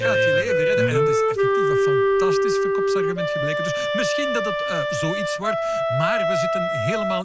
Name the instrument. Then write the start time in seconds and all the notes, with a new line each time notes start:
clarinet
0.00 C5
0.46 B4
0.91 A4
1.35 G4
3.16 D5
5.42 E5